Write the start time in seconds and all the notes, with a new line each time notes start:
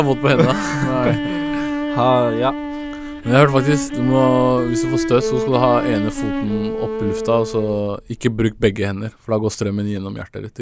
0.00 D4
3.24 C#4
3.89 D4
4.56 E4
5.18 A3
5.52 D4
6.14 C#4
6.48 A3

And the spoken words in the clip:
på hendene. Nei. Ha, ja. Men jeg hørte faktisk du må, Hvis du får støt, så skal du ha ene foten opp i lufta, og så ikke bruk begge hender, for da går strømmen gjennom hjertet ditt.